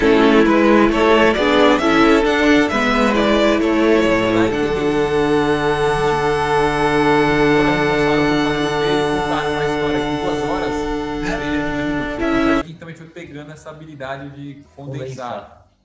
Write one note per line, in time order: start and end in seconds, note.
0.00 0.46 A3
0.00 0.45 C#4
0.00 0.90 E4
0.00 0.44 A4
0.44 0.89 G#3
0.44 1.35 E4
0.44 0.89 B4
0.89 1.34 A3
0.89 1.36 A4
0.89 1.33 C#5
1.33 1.79 B3
1.33 1.81 D4
1.33 1.81 G#4
1.33 1.78 D5
1.78 2.24 C#4
1.78 2.23 E4
1.78 2.70 A4
1.78 2.23 E5
2.23 2.68 D4
2.23 2.70 D4
2.23 2.68 F#5
2.68 3.59 G#3
2.68 3.13 B3
2.68 3.60 B4
2.68 3.13 E5
3.13 4.48 E4
3.13 3.60 D5
3.59 4.04 A3
3.59 12.61 A4
3.59 4.50 C#5
4.05 4.50 A2
4.50 11.28 D3
4.50 12.17 D4
4.50 12.19 F#5
11.28 12.18 D4
12.17 12.61 C#4
12.17 12.61 E4
12.17 12.61 E5